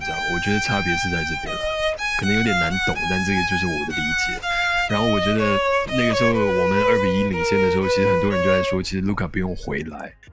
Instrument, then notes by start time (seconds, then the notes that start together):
violin
0.00 G5
1.45 D#5
1.98 G#5
2.23 F#5
2.47 F5
2.70 F#5
2.95 G#5
3.89 F#5
4.42 F5
4.89 D#5
5.38 C#5
5.88 D#5
6.12 C#5
6.33 B4
7.32 A#4
7.81 B4
8.30 C#5